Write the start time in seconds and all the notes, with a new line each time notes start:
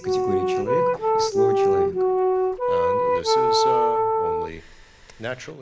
0.00 F#4
0.63 B4
0.98 A4
1.30 G4
1.90 F#4
2.58 B4
3.22 A4